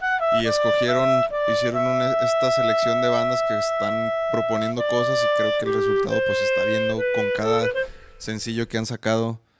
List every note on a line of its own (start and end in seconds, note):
0.00 0.19 F#5
0.19 0.41 E5
0.43 0.86 D5
0.86 1.29 E5
1.29 1.73 D5
1.73 4.77 E5
4.77 5.63 D5
5.63 6.07 G4
6.08 6.94 C5
6.96 7.40 B4
7.41 7.61 A4
7.61 7.72 B4
7.74 7.85 C5